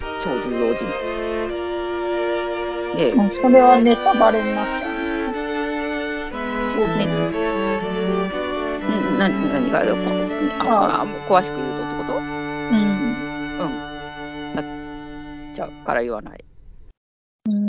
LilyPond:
<<
  \new Staff \with { instrumentName = "violin" } { \time 4/4 \tempo 4 = 121 dis''2. d''4~ | d''2~ d''8. c''4 g''16~ | g''2~ g''8. fis''4~ fis''16~ | fis''8. e''4. d''8 cis''4 d''16~ |
d''4.~ d''16 e''2 d''16~ | d''8. e''4 fis''2~ fis''16~ | fis''1~ | fis''1 | }
  \new Staff \with { instrumentName = "violin" } { \time 4/4 ais'4 c''2 ais'4~ | ais'2~ ais'8. c''4 d''16~ | d''8. c''8 ais'8 a'2~ a'16~ | a'8. b'4 a'8 gis'8 a'4~ a'16~ |
a'16 g'8 fis'4 b'4 a'4~ a'16~ | a'1~ | a'1~ | a'1 | }
  \new Staff \with { instrumentName = "viola" } { \time 4/4 g'2 f'2~ | f'1~ | f'16 d'8 dis'4 e'4 d'4~ d'16~ | d'8. b4 e'2 a16~ |
a8. d'2 cis'4 d'16~ | d'4~ d'16 cis'8 d'2~ d'16~ | d'1~ | d'1 | }
  \new Staff \with { instrumentName = "cello" } { \time 4/4 dis'8 d'8 c'8 ais8 a4 ais4~ | ais2~ ais8. a4 b16~ | b8. c'4 cis'4 d'4~ d'16~ | d'8. gis4 e4 a8 g8 fis16~ |
fis8. b8 a8 g4.~ g16 a16 fis16~ | fis8. a4 d2~ d16~ | d1~ | d1 | }
>>